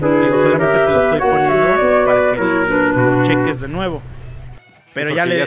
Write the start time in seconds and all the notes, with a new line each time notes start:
0.00 D4 E4 G#4 B4
0.29 F#4
0.55 C#4 G4 A#4 E5
0.86 B4
0.93 B3
1.17 A#3 F#4 C#5 F#5
1.48 F#3 E5
1.76 B3 D5
2.06 B4
2.36 F#3 E4 A#4 C#5
2.67 D4 B4
2.95 B2 F#4